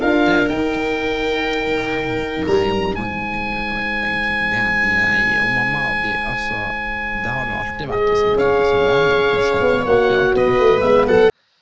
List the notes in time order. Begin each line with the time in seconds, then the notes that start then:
0.00 D4 F4 A#4 F5
0.48 D#4 G5
2.46 G3 A#5
2.95 G#3 C5 G#5
7.87 G#4 D#5
8.35 C#4 C#5 F5
9.60 B3
9.84 A#3 F#4 F#5
10.34 B3 B4 D#5
10.59 A3
10.81 G#3 B3 E5
11.07 F#3 A4 F#5